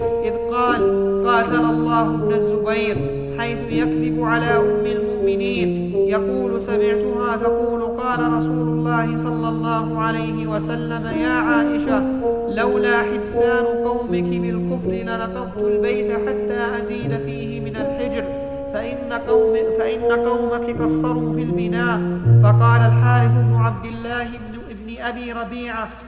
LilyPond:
\new Staff \with { instrumentName = "tuba" } { \time 4/4 \tempo 4 = 81 ais4 g4 dis4 gis4 | cis4 dis4 gis4 g8 f8 | g4 gis4 ais4 dis4~ | dis2. dis'8 d'8 |
c'8 ais8 gis4 ais4 f4 | fis4 gis2 cis4 | cis'2 a4 ais4 | dis4 f4 ais,2 | }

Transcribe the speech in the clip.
إذ قال قاتل الله ابن الزبير حيث يكذب على أم المؤمنين يقول سمعتها تقول قال رسول الله صلى الله عليه وسلم يا عائشة لولا حدثان قومك بالكفر لنقضت البيت حتى أزيد فيه من الحجر فإن, قوم فإن قومك قصروا في البناء. فقال الحارث بن عبد الله بن, ابن أبي ربيعة